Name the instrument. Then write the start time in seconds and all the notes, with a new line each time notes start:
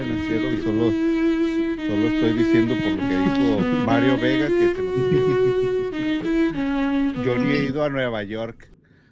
viola
0.00 D#4
0.61 E4
1.77 D#4
2.37 E4
2.67 D#4
2.98 C#4
3.58 B3
3.88 C#4
4.17 D#4
4.47 F4
4.75 F#4
5.92 D#4
6.24 E4
6.53 C#4
7.14 B3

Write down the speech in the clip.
eh, no es cierto. viejo. Solo, so- solo estoy diciendo por lo que dijo Mario Vega que se nos subió. Yo ni he ido a Nueva York